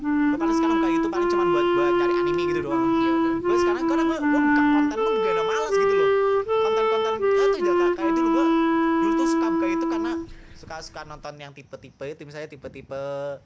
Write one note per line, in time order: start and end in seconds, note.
0.00 0.37 D4
0.37 1.12 E4
1.12 2.64 F4
2.67 3.41 E4
3.41 3.77 F4
3.77 4.15 E4
4.18 4.93 D4
4.93 5.68 A4
5.68 6.44 G4
6.45 7.19 A4
7.19 7.57 G4
7.57 7.95 F4
7.97 10.25 E4